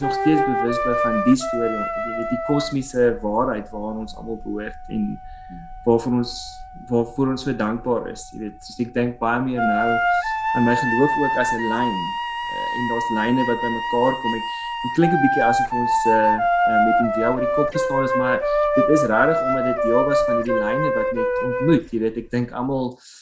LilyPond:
\new Staff \with { instrumentName = "flute" } { \time 4/4 \tempo 4 = 88 g'4 d''4 e''2 | fis''1~ | fis''1~ | fis''2 f''4 a''4~ |
a''4 ais''2.~ | ais''2 g''4 a''4 | f''4 e''8 d''8 c''4 d''4 | e''4 d''4 c''4 b'4 | }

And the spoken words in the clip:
nog steeds bewus bly van die storie, weet die kosmiese waarheid waaraan ons almal behoort en waarvoor ons waarvoor ons so dankbaar is. Jy weet, soos ek dink baie meer nou aan my geloof ook as 'n lyn uh, en daar's lyne wat bymekaar kom. Ek klink 'n bietjie asof ons uh, uh, met in via oor die kop geslaan is, maar dit is regtig omdat dit deel was van hierdie lyne wat net ontmoet. Jy weet, ek dink almal